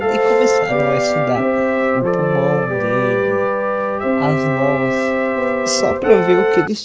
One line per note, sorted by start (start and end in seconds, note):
0.00 0.69 A3
0.00 0.67 A4
0.00 0.67 C5
0.00 1.33 F5
0.67 1.35 B3
0.67 2.04 G4
0.67 1.34 D5
1.34 2.01 C4
1.34 2.70 C5
1.34 2.01 E5
2.01 2.67 F3
2.01 2.69 A4
2.01 3.99 D5
2.67 4.01 G3
2.67 6.02 G4
2.67 4.02 B4
3.99 5.35 C4
3.99 6.67 C5
3.99 5.99 E5
5.35 6.02 B3
6.02 6.67 A3
6.02 6.67 A4
6.02 6.67 F#5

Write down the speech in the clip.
e começaram a estudar o pulmão dele, as mãos, só para ver o que eles